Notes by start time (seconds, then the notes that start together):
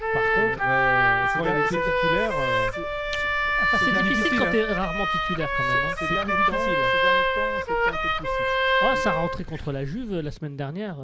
0.00 A4
0.58 G4
1.43 A4
1.72 B4
2.29 C5
2.72 D5
4.81 D#5
5.39 C#5
5.96 D#5
6.27 D5
6.51 C5
7.67 A#4
7.92 D#5
8.23 C5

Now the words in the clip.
Par contre, euh, quand il était titulaire, euh, c'est- c'est bien difficile quand hein. tu es rarement titulaire quand même. hein. Ces C'est derniers plus temps- difficile. Ces derniers temps, c'était un peu poussif. Oh, ça rentré contre la Juve euh, la semaine dernière.